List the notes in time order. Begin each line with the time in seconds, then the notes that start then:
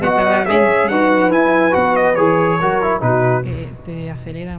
0.00 B3 F#4 D#5 F#5
0.45 C#4 G#4 C#5 E5
0.88 D#4 F#4 B4 F#5
1.30 E4 G#5
1.71 B3 F#4 F#5
1.96 D#5
2.15 E3 G#4 C#5
2.60 F#3 F#4 A#4
2.82 E4
3.00 B2 D#4 F#4 B4